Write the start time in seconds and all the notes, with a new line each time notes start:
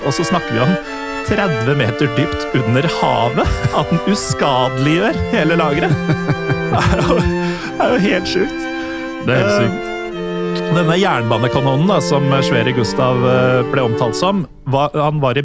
0.00 E4 A#4 C#5 G5
0.40 D4 D5
0.82 C#4 A4 E5 A5
1.27 A3 G5
1.67 D4 D5 F5
2.51 A3 C5
3.38 B3 G4 D5
4.20 C4 C5 E5
5.08 F3 A4 F5
5.89 G4 G5
6.33 E3
6.76 F3 F4 A5
7.57 C3 E4 G5
8.45 C4
9.27 A3 F4 F5
10.10 F3 A4 D#5
10.98 A#3 A#4 D5
11.81 F3 A4 C5
12.28 D#4
12.67 G3 D4 A#4
13.08 G2 G4
13.51 D3 A4
13.91 F#4